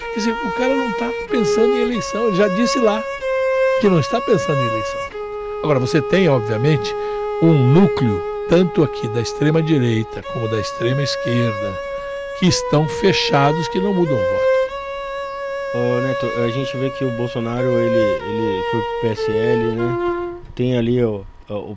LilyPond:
\new Staff \with { instrumentName = "violin" } { \time 4/4 \tempo 4 = 94 ais'2 gis'4 cis''4~ | cis''4 c''4 cis''2 | gis'1~ | gis'1 |
cis''2.~ cis''8 b'8 | ais'2 c''4 cis''4~ | cis''2.~ cis''8 c''8~ | c''8 ais'4. a'4 f'4 | }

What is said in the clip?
Quer dizer, o cara não está pensando em eleição, ele já disse lá que não está pensando em eleição. Agora, você tem, obviamente, um núcleo, tanto aqui da extrema direita como da extrema esquerda, que estão fechados, que não mudam o voto. Ô, Neto, a gente vê que o Bolsonaro, ele, ele foi pro PSL, né? Tem ali o, o